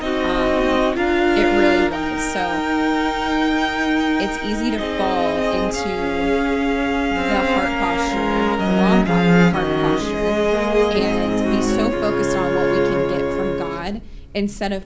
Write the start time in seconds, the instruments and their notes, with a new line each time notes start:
0.00 cello C4, viola D#4, violin F#4 D#5
0.94 cello D4, viola F4, violin A#4 F5
1.90 cello D#4, viola D#4, violin G5
4.77 cello C4, violin G#4 D#5
5.73 cello C#4, viola C#4, violin F5
7.16 cello C4
7.63 cello A#3, violin A#4
8.11 cello G#3
8.58 cello F#3, violin D#5
9.06 cello F3, violin G#4 F5
9.53 cello D#3, violin F#4 D#5
9.99 cello G#3, violin G#4
10.51 viola A#3
10.96 cello G#2, viola C4
11.43 violin F#4
11.67 violin C#5
11.90 cello C#3, viola G#3, violin F4